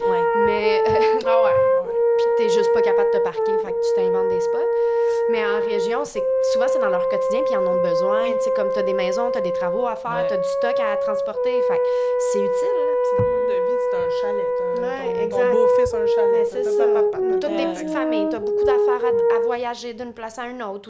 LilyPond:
\new Staff \with { instrumentName = "horn" } { \time 4/4 \tempo 4 = 98 ais'4 a'4 c''4 ais'4~ | ais'4. a'8 ais'2~ | ais'2 c''2~ | c''1~ |
c''8 cis''2 b'4.~ | b'1~ | b'8 ais'8 b'4 ais'4 gis'4 | fis'8 e'8 dis'4 gis'4 ais'4 | }